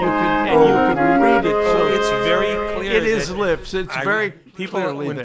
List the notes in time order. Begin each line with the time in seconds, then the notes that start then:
0.00 G#3 D#4 C5 G#5
0.47 A#3 C#4 A#4 F#5
0.69 C4 D#4
0.94 C#4 F4 G#4 F5
1.18 G4 A#4
1.40 G#3 G#4 C5 D#5